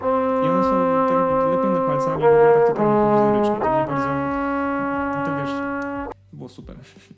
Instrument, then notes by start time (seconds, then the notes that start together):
trombone
0.01 C4
2.19 A#3
2.77 G#3
3.62 D#4
3.88 C#4